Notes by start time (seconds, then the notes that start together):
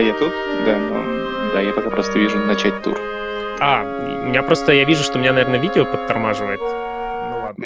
0.00 D#4 G4 A#4 D#5
0.46 D4
0.92 C4 C5
1.41 G#4
1.86 G3 A#4 C#5
2.81 G#3 G#4 C5
3.74 C#4 C#5 F5
5.63 C4
6.56 A#3 A#4 F#5